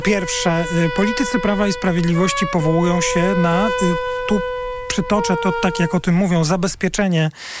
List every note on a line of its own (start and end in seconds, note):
0.00 2.13 B4
2.13 2.56 C#5
2.58 5.14 B4
5.14 6.00 A#4